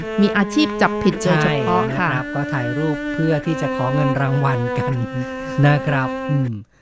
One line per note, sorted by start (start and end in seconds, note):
0.00 0.37 A3
0.37 1.13 G#3
1.15 1.91 A3
1.91 3.43 D4
3.44 4.17 C4
4.17 4.93 B3
4.93 6.45 C4